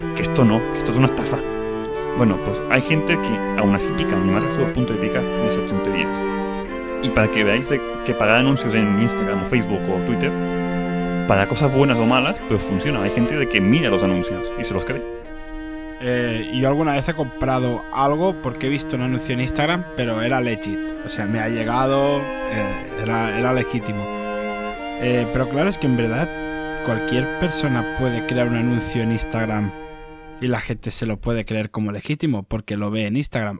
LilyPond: <<
  \new Staff \with { instrumentName = "violin" } { \time 4/4 \tempo 4 = 63 b'4 a'2 b'4 | cis''4 d''4 ais'4 c''4 | d''4 e''4 f''2~ | f''4. dis''8 d''2 |
g''1~ | g''2. gis''4 | g''4 f''2 g''4~ | g''1 | }
  \new Staff \with { instrumentName = "violin" } { \time 4/4 g'2 fis'4 g'4~ | g'4 a'4 g'4 f'4~ | f'4 g'4 a'2 | ais'4 c''4 ais'2~ |
ais'1~ | ais'2. c''4 | g'4 c''4 ais'2~ | ais'1 | }
  \new Staff \with { instrumentName = "viola" } { \time 4/4 e'2 d'2 | e'4 d'2 c'4 | ais2 c'2 | d'4 c'8 f'2~ f'8 |
dis'1~ | dis'1~ | dis'2 d'4 dis'4~ | dis'1 | }
  \new Staff \with { instrumentName = "cello" } { \time 4/4 e8 d8 cis8 a,8 d4 g4 | fis8 e8 fis4 g4 a4 | ais4 g4 f2 | ais4 a4 ais2 |
dis'2. dis4~ | dis4 dis'4 d'4 c'4 | ais4 gis4 ais4 dis4~ | dis1 | }
>>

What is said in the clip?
Que esto no, que esto es una estafa. Bueno, pues hay gente que aún así pica. Mi madre estuvo a punto de picar en esas tonterías. Y para que veáis que pagar anuncios en Instagram o Facebook o Twitter para cosas buenas o malas, pero funciona. Hay gente de que mira los anuncios y se los cree. Eh, yo alguna vez he comprado algo porque he visto un anuncio en Instagram, pero era legit. O sea, me ha llegado, eh, era, era, legítimo. Eh, pero claro, es que en verdad cualquier persona puede crear un anuncio en Instagram y la gente se lo puede creer como legítimo porque lo ve en Instagram.